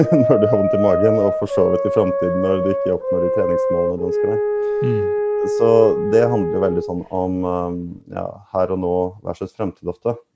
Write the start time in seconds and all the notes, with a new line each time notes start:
0.00 D#5
1.47 C#5
3.00 C5
3.97 G#4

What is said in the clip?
når du har vondt i magen, og for så vidt i framtiden når du ikke oppnår de treningsmålene du ønsker deg. Mm. Så det handler jo veldig sånn om eh, ja, her og nå versus fremtid ofte.